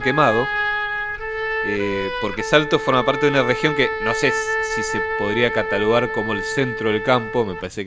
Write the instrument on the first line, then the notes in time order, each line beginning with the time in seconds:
oboe
0.00 G#4
1.19 A4
1.78 B4
2.37 A4